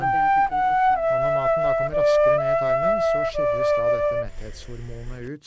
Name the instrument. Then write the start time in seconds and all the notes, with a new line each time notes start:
flute
0.00 G5
0.49 F#5
0.95 E5
1.91 D5
2.37 E5
3.33 D5